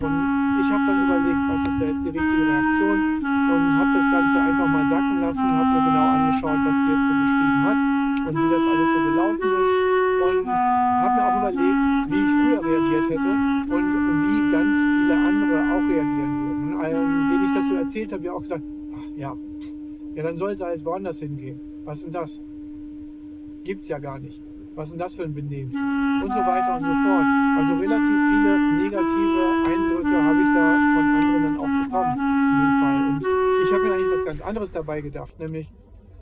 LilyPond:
\new Staff \with { instrumentName = "clarinet" } { \time 4/4 \tempo 4 = 56 cis'2 dis'4 cis'4~ | cis'4 c'4 cis'4.~ cis'16 e'16~ | e'8. fis'4 b4 cis'8 d'8 e'16~ | e'16 cis'8 d'2. cis'16~ |
cis'8. d'2.~ d'16~ | d'1 | cis'8 b8 cis'4 d'4 e'4 | d'4. cis'16 b16 cis'4 fis'4 | }